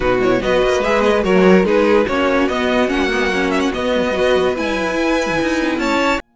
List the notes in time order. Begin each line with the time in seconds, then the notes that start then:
0.00 B2 D#4 F#4 B4
0.21 E4 C#5
0.41 B3 F#4 B4 D#5
0.63 A#3
0.83 G#3 G#4 E5
1.01 D#5
1.22 F#3 F#4 A#4 C#5
1.64 G#3 D#4 G#4 B4
2.06 A#3 C#4 F#4 C#5
2.48 B3 D#5
2.87 A#3 C#4 F#5
3.10 B3
3.32 C#4
3.51 E5
3.60 F#5
3.72 B3 D#5
4.13 F#4 B4
4.55 E4 G#5
5.41 D#4
5.77 C#4 C#5 A5